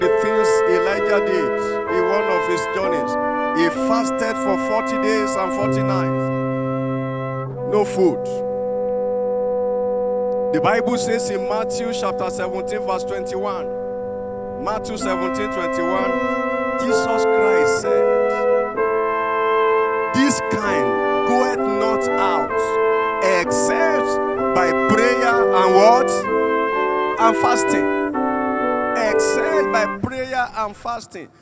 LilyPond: <<
  \new Staff \with { instrumentName = "trumpet" } { \time 4/4 \tempo 4 = 64 e''2 c''4 d''4 | e''1 | d''1~ | d''1 |
e''2 f''4 e''4 | c''2 d''4 e''4 | c''4 d''4 e''4 d''4 | c''4 b'4 a'4 b'8 c''8 | }
  \new Staff \with { instrumentName = "horn" } { \time 4/4 c''4 b'4 a'4 g'4~ | g'1~ | g'1~ | g'1~ |
g'2 a'4 b'4 | a'2 g'2 | a'4 g'2~ g'8 f'8 | e'8 fis'8 g'4 d'2 | }
  \new Staff \with { instrumentName = "trombone" } { \time 4/4 a'4 e'2 d'4 | c'1 | b1~ | b1 |
c'2. b4 | e'2 d'4 c'8 d'8 | e'4 d'4 c'4 b4 | c'8 d'8 e'4 fis'4 g'4 | }
  \new Staff \with { instrumentName = "tuba" } { \time 4/4 a4 gis4 a4 b4 | c'2 c2 | g1~ | g1 |
c'4 b4 a4 gis4 | a2 b4 c'8 b8 | a4 b4 c'4 g4 | a4 e'8 d'8 c'8 b8 a8 g8 | }
>>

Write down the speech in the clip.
the things Elijah did in one of his journeys, he fasted for 40 days and 40 nights. No food. The Bible says in Matthew chapter 17, verse 21, Matthew 17, 21, Jesus Christ said, This kind goeth not out except by prayer and what? And fasting. Except by prayer and fasting.